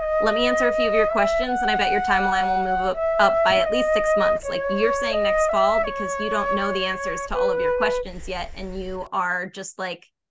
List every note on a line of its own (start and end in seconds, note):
0.00 1.08 D#5
1.08 1.45 E5
1.46 2.92 F#5
2.93 3.64 E5
3.64 4.37 D#5
4.42 5.12 C#5
5.12 5.48 D#5
5.48 5.83 E5
5.83 7.29 C#5
7.33 8.06 B4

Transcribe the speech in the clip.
let me answer a few of your questions and I bet your timeline will move up, up by at least six months. Like you're saying next fall because you don't know the answers to all of your questions yet. And you are just like